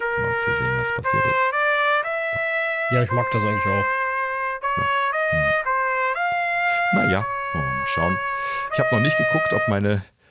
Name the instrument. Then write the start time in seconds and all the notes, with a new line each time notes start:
trumpet
0.00 A#4
1.03 C5
1.52 D5
2.03 E5
3.08 C5
4.61 C#5
5.12 D#5
5.65 C5
6.14 F5
7.19 C#5
8.70 D#5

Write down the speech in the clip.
um mal zu sehen, was passiert ist. So. Ja, ich mag das eigentlich auch. Ja. Hm. Naja, wollen wir mal schauen. Ich habe noch nicht geguckt, ob meine